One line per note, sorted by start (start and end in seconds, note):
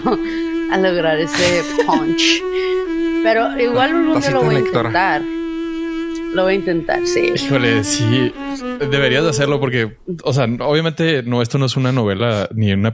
0.00 0.95 E4
0.96 1.91 D4
1.91 2.38 E4
2.38 2.85 F#4
2.85 3.33 E4
3.35 4.27 C#4
4.27 4.74 F#4
4.74 6.88 E4
6.90 7.37 F4
7.37 7.82 C#4
7.82 8.30 D4
8.35 8.59 C#4
8.59 8.79 B3
8.79 9.74 A3